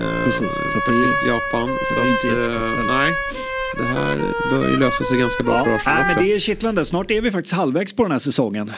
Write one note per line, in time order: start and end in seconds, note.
0.00 0.41 C5
0.41 1.65 C#5
1.65 2.49 C5
2.51 3.34 C#5
3.34 3.75 C5
3.75 3.94 C#5
3.94 4.15 B4
4.17 4.59 A#4
4.60 4.79 D#5
4.79 5.00 C#5
5.00 5.42 B4
5.44 5.62 A#4
5.62 5.83 G#4
5.84 6.26 G4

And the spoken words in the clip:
precis. Så det är- Japan. Så, det är inte att, nej, det här bör ju lösa sig ganska bra för Ja, Arsenal nej, också. men det är kittlande. Snart är vi faktiskt halvvägs på den här säsongen.